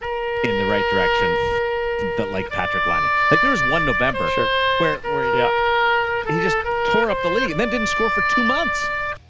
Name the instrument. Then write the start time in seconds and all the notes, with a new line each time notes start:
oboe
0.01 A#4
2.50 D5
4.13 C5
5.03 A#4
6.25 A4
6.64 A#4
7.08 C5
7.48 D5